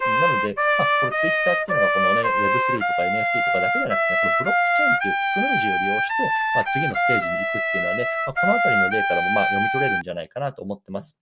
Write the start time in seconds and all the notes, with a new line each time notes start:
0.00 C5
0.56 D5
1.10 D#5
1.68 D5
2.23 C5
2.80 F5
3.89 E5
4.45 F5
5.00 G5
6.09 A5
6.65 G5
6.94 F5
7.21 E5
8.35 F5
8.90 G5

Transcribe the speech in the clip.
なので、まあ、このツイッターっていうのが、このね、Web3 とか NFT とかだけじゃなくて、ね、このブロックチェーンっていうテクノロジーを利用して、まあ、次のステージに行くっていうのはね、まあ、このあたりの例からもまあ読み取れるるんじゃないかなと思ってます。